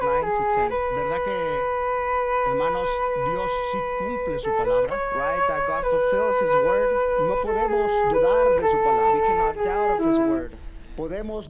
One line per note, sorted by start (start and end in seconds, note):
0.00 0.22 B4
0.22 0.68 G#4
0.70 4.42 B4
4.43 4.64 A4
4.64 4.87 B4
4.89 5.82 C#5
5.82 7.45 B4
7.46 7.68 A4
7.68 8.13 G#4
8.13 8.60 B4
8.61 9.54 A4
9.55 9.98 G#4
9.98 10.45 E4